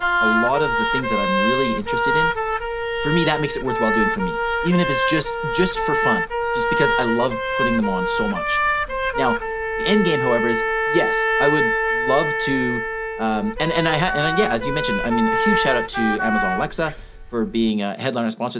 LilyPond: \new Staff \with { instrumentName = "oboe" } { \time 4/4 \tempo 4 = 115 f'4 ais'4 c''4. ais'8~ | ais'8 a'8 ais'2 a'4 | ais'4 c''4 ais'4 a'4 | ais'2 c''4 ais'4 |
d''4 c''8 ais'8 a'2~ | a'1~ | a'2 b'4 fis'4 | b'4 a'4. g'8 fis'4 | }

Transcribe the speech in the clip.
a lot of the things that I'm really interested in. For me, that makes it worthwhile doing for me, even if it's just just for fun, just because I love putting them on so much. Now, the end game, however, is yes, I would love to, um, and and I ha- and yeah, as you mentioned, I mean, a huge shout out to Amazon Alexa for being a headliner sponsor.